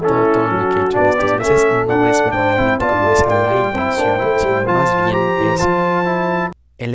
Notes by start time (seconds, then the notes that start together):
0.00 A3 C#4 E4 A4
0.49 F#3 F#4
0.91 D4 D5
0.97 B3
1.17 D4 G4
1.39 A3 C#4 A4 E5
1.87 D4 F#5
2.31 C5 G5
2.56 C4 E4
2.79 B3 F4 D5 A5
2.91 D4
3.03 A3
3.29 A#3 G5
3.49 G3
3.73 C4 E4 C5
3.97 A#3 D4
4.18 A3 E4
4.43 G3
4.66 F3 F4 A5
5.11 G4 A#5
5.36 E3
5.58 F3 F4 A5
6.04 E4